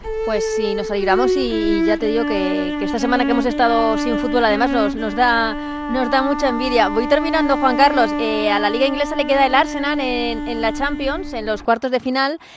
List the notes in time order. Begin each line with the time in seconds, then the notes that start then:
0.03 A4
0.98 F#4
1.50 E4
1.99 D4
2.97 C#4
3.48 D4
4.46 C#4
4.96 D4